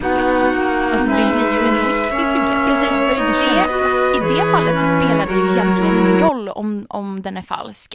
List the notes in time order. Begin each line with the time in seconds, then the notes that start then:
0.00 B3 D#4 F#4 F#5
0.53 A#3
1.06 G#3 B4 E5
2.10 A#3 C#4 C#5
3.15 B3 D#4 D#5
3.67 F#4 B4
4.20 E3 G#4 C#5
4.71 C#4
5.26 F#3 F#4 A#4
5.77 E4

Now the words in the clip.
Liksom. Alltså det Nej. blir ju en riktig trygghet Precis, också. för i en det- känsla. I det fallet så spelar det ju egentligen ingen roll om, om den är falsk